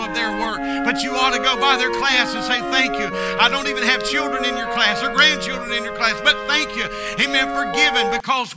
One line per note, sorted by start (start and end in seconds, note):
0.00 0.51 G#3
0.00 0.53 D#4
0.00 0.51 C5
0.00 0.51 G#5
0.51 1.28 C#4
0.51 1.04 C#4
0.51 1.02 G#4
0.51 1.56 F5
1.04 1.54 G#4
1.04 2.07 C#5
1.30 1.53 C4
1.53 2.04 A#3
1.53 1.79 F#4
1.53 1.81 F#5
1.80 2.06 F4
1.80 2.06 A#5
2.06 2.58 C4
2.06 2.57 D#4
2.06 2.84 D#5
2.06 2.31 G#5
2.33 2.58 F#5
2.57 3.09 C#4
2.57 2.82 F4
2.57 3.09 F5
2.83 3.09 G#4
2.83 3.61 C#5
3.09 3.61 F#3
3.09 3.60 A#4
3.09 4.12 D#5
3.60 4.09 G#3
3.60 4.62 G#4
3.60 4.14 C5
4.09 4.35 C#4
4.09 5.66 C#5
4.09 5.15 F5
4.35 4.60 C4
4.62 4.90 A#3
4.62 5.65 A#4
4.90 5.14 G#3
5.14 5.65 F#3
5.14 7.21 D#5
5.65 7.19 G#3
5.65 7.70 G#4
5.65 7.19 C5
7.19 7.71 C#4
7.19 8.20 C#5
7.19 7.72 F5
7.71 8.20 A#3
7.71 8.20 A#4
7.71 8.20 G5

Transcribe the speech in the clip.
of their work, but you ought to go by their class and say, Thank you. I don't even have children in your class or grandchildren in your class, but thank you. Amen. For giving because